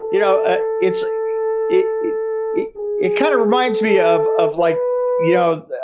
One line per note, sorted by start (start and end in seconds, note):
0.00 2.73 A4
2.75 3.63 G#4
3.63 4.54 A4
4.56 5.45 B4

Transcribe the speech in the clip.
You know, uh, it's it it, it kind of reminds me of of like you know